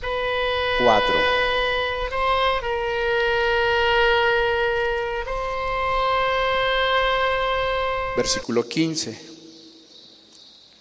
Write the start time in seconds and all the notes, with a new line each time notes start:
0.02 B4
2.11 C5
2.62 A#4
5.26 C5